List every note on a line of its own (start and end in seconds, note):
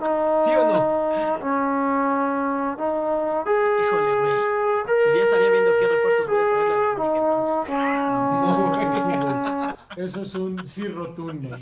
0.00 1.40 D#4
1.40 2.77 C#4
2.77 3.45 D#4
3.45 4.85 G#4
4.87 6.27 A#4
6.27 6.97 G#4
6.97 7.66 D#4
7.67 9.75 C#4